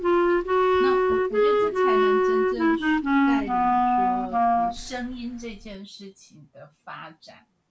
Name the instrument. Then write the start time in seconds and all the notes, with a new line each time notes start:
clarinet
0.00 F4
0.44 F#4
1.30 G#4
1.71 F#4
2.56 E4
2.78 D#4
3.01 C#4
3.44 B3
4.29 A#3